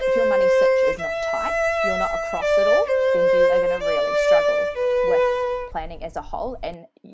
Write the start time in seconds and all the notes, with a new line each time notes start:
0.00 C5
0.98 E5
2.41 D5
2.87 C5
3.80 D5
4.74 B4